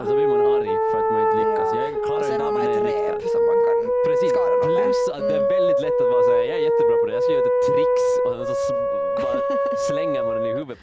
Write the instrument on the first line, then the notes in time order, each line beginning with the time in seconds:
horn
0.04 G#4
0.65 A4
1.92 G#4
3.22 A#4
3.84 B4
5.18 C#5
5.82 B4
6.45 A#4
7.10 B4
8.38 C#5